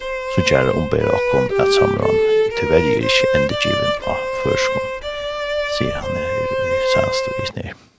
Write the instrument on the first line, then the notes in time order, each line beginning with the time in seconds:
violin
0.00 C5
0.99 B4
1.49 G4
2.02 A4
2.50 A#4
3.00 C5
3.49 D5
4.01 C5
5.02 D5
6.01 C5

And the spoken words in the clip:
så gjerne ombere okkon at samrån tyverr er ikke endergiven av førskån, sier han er i senst og i snir,